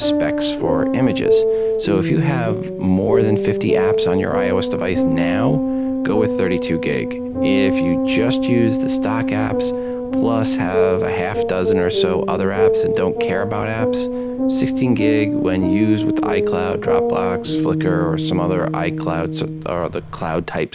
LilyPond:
\new Staff \with { instrumentName = "tuba" } { \time 4/4 \tempo 4 = 98 d'4 c'4 a4 e4 | fis4 g4 a4 b4 | c'2 b2 | c'2.~ c'8 b8~ |
b8 c'4 a4 ais8 a8 g8~ | g8 a4 ais4 b4 c'8~ | c'8 d'4 dis'4 gis4 ais8~ | ais8 dis2.~ dis8 | }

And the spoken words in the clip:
specs for images. So if you have more than 50 apps on your iOS device now, go with 32 gig. If you just use the stock apps, plus have a half dozen or so other apps and don't care about apps, 16 gig when used with iCloud, Dropbox, Flickr, or some other iCloud or the cloud type